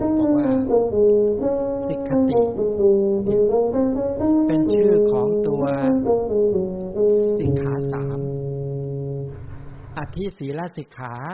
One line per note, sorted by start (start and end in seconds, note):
0.00 0.22 D#4
0.22 0.43 D4
0.43 0.66 C4
0.69 0.91 A#3
0.91 1.37 G#3
1.40 2.09 C#4
2.09 2.31 C4
2.31 2.55 A#3
2.56 2.78 G#3
2.78 3.24 G3
3.26 3.49 G#3
3.49 3.72 A#3
3.72 3.95 C4
3.95 4.18 C#4
4.19 4.66 D#4
4.66 5.59 G#3
5.59 5.81 C#4
5.81 6.04 C4
6.05 6.29 A#3
6.29 6.52 G#3
6.52 6.95 F#3
6.95 7.41 G#3
7.44 9.30 C#3